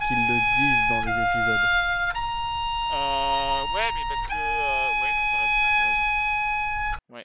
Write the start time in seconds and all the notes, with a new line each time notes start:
0.00 G#5
1.06 F5
2.14 A#5
4.29 G#5